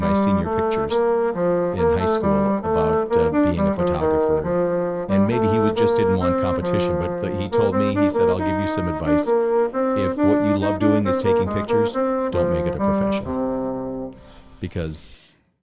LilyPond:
\new Staff \with { instrumentName = "bassoon" } { \time 4/4 \tempo 4 = 136 g4 a4 ais4 f4 | ais8 a8 g4 a4 ais8 d'8 | g8 f8 dis4 f4. g8 | a4 ais4 c'4 f4~ |
f4 ais8 c'8 d'8 ais8 dis'4~ | dis'8 d'8 ais4 c'4 d'4 | dis'8 d'8 c'8 ais8 gis8 ais8 c'4 | f4 g4 c2 | }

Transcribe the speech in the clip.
my senior pictures in high school about uh, being a photographer, and maybe he was just didn't want competition. But the, he told me he said, "I'll give you some advice." If what you love doing is taking pictures, don't make it a profession. Because